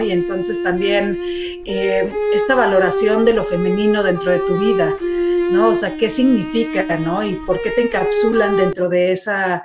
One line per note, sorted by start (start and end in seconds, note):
0.00 1.64 F4
1.68 2.10 A#4
2.10 2.49 G#4
2.49 3.33 G4
3.34 4.15 G#4
4.15 4.98 G4
5.00 5.83 F4
5.83 7.50 D#4
7.50 7.92 A#4
7.92 8.33 G#4
8.33 8.73 G4